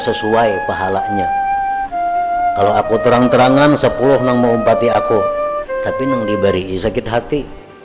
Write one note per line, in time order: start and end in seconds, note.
0.00 0.94 G#5
0.95 1.88 G5
1.90 2.82 F5
2.82 3.29 D#5
3.29 3.76 D5
3.79 4.70 D#5
4.70 5.64 D5
5.67 6.61 C5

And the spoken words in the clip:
sesuai pahalanya. Kalau aku terang-terangan sepuluh nang mau umpati aku, tapi nang diberi sakit hati.